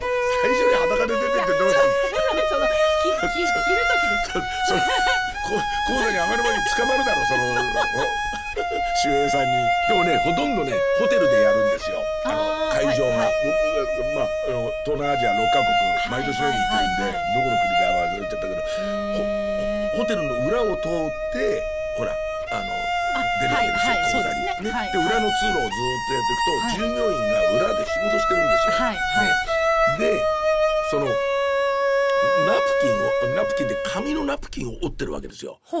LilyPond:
\new Staff \with { instrumentName = "violin" } { \time 4/4 \tempo 4 = 56 b'4 cis''4 dis''4 f''4 | fis''4 gis''2. | f''2 cis''4 dis''4~ | dis''2 f''4 fis''4 |
f''4 dis''2.~ | dis''4 f''2 fis''4 | ais''4 dis''4 e''4 fis''8 e''8 | dis''4 cis''2. | }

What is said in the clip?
最初に裸で出てってどうするの？そのき き着る時ですそそこ講座に上がる前に捕まるだろうそのお締守衛さんに。でもね、ほとんどね、ホテルでやるんですよ。あの、会場が。はいはい、まあ、あの、東南アジア6カ国、毎年のように行ってるんで、どこの国かは忘れちゃったけど、ホテルの裏を通って、ほら、あの、出るわけですよ、はい、に。ねね、はい、で、裏の通路をずっとやっていくと、従業員が裏で仕事してるんですよ。はいはい、で、その、ナプキンを、ナプキンで紙のナプキンを折ってるわけですよ。